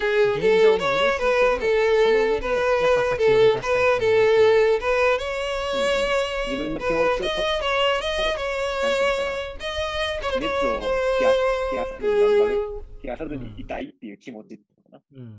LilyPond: \new Staff \with { instrumentName = "violin" } { \time 4/4 \tempo 4 = 150 gis'4 a'4 cis''4 b'4 | a'2 b'2 | a'4 b'4 a'2 | b'4 cis''2.~ |
cis''4 b'4 dis''4 cis''4 | dis''4 cis''2. | dis''4. cis''16 c''16 cis''4 c''4~ | c''2 gis'2 | }